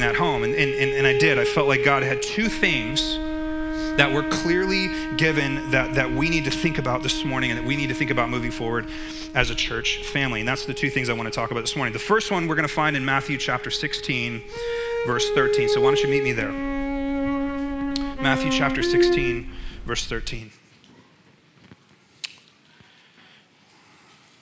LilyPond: \new Staff \with { instrumentName = "viola" } { \time 4/4 \tempo 4 = 99 gis'1 | dis'1~ | dis'1~ | dis'1 |
gis'1~ | gis'1 | ais'4 gis'2 cis'4~ | cis'2 c'4 f'4 | }